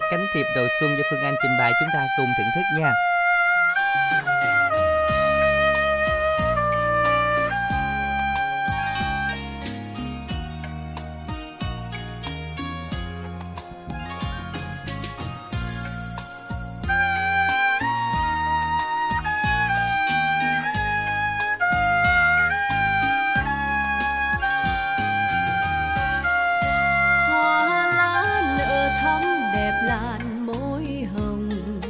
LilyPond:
\new Staff \with { instrumentName = "trumpet" } { \time 4/4 \tempo 4 = 64 dis''4. f''8 g''4 f''4 | g''8 f''8 dis''2 d''4 | g''2 f''2~ | f''1~ |
f''2 g''4 ais''4~ | ais''8 gis''8 g''4 gis''4 f''4 | g''4 gis''4 g''2 | f''2 g''2 | }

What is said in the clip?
Cánh thiệp đầu xuân do Phương Anh trình bày chúng ta cùng thưởng thức nha. Thắm đẹp làn môi hồng.